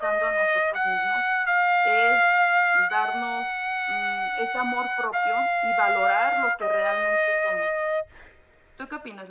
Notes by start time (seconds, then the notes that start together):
0.00 D#5
0.74 F#5
1.46 F5
2.90 F#5
5.13 F5
6.60 D#5